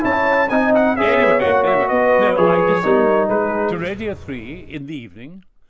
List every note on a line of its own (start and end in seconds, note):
0.00 0.50 C#4
0.00 0.47 E4
0.00 0.48 C#5
0.00 0.49 A5
0.48 0.96 C4
0.48 0.97 D#4
0.48 0.95 D#5
0.48 0.72 G#5
0.75 0.96 F#5
0.96 1.20 C#4
0.96 1.40 G#4
0.96 1.88 C#5
0.96 1.40 E5
1.20 1.44 B3
1.40 1.90 A#3
1.40 2.34 F#4
1.40 1.63 F#5
1.66 1.88 E5
1.88 2.37 B3
1.88 2.82 B4
1.88 2.35 D#5
2.35 2.83 F3
2.35 2.83 G#4
2.35 3.29 C#5
2.83 3.29 G3
2.83 3.76 D#4
2.83 3.30 A#4
3.29 3.76 G#3
3.29 3.77 G#4
3.29 3.75 B4